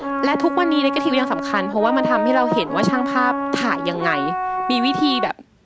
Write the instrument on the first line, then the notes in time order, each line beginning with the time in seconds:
trombone
0.00 C#4
1.77 D#4
2.66 C#4
3.99 F#4